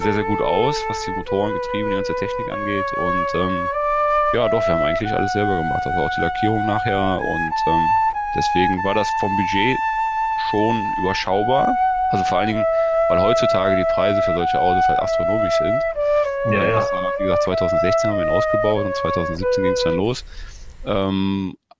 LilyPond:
\new Staff \with { instrumentName = "flute" } { \time 4/4 \tempo 4 = 96 a'2 b'2 | cis''2 d''4 e''4 | fis''2.~ fis''8 gis''8 | a''4 gis''4 a''2~ |
a''2 fis''2 | e''2. fis''4 | e''4. d''8 cis''4. d''8 | e''4 dis''4 cis''4 b'4 | }